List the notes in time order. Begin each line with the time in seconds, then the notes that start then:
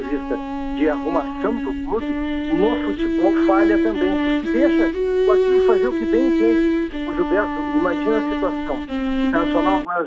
0.00 C#4
1.99 D4
2.98 E4
3.94 D4
4.44 E4
4.93 F#4
5.91 E4
6.92 D4
8.88 C4
9.34 D4